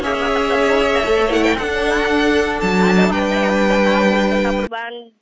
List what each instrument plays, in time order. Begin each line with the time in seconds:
0.00 cello C#4, viola G#4, violin C#5 E5
1.04 cello A3, viola A4
1.30 viola E4, violin F#5
1.43 violin G5
1.58 cello D4, viola D4, violin A4 F#5
2.60 cello F#3, violin A5
3.09 cello G3, violin B4 G5